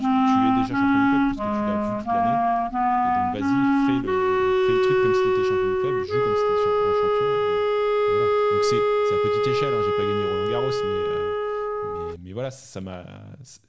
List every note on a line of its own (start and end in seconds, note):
0.00 0.67 C4
0.69 1.35 C#4
1.35 2.02 G#3
2.05 2.70 A#3
2.70 3.36 B3
3.36 4.04 C#4
4.04 6.06 F#4
6.07 12.14 G#4